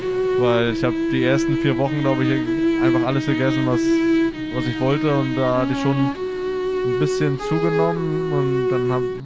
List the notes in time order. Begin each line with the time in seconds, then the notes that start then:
0.00 F#4
0.67 E4
1.84 D#4
2.45 E4
3.09 D#4
3.70 E4
4.32 D#4
5.53 C#4
6.14 F#4
7.39 G#4
7.96 F#4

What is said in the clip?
Weil ich habe die ersten vier Wochen, glaube ich, einfach alles gegessen, was, was ich wollte. Und da hatte ich schon ein bisschen zugenommen. Und dann habe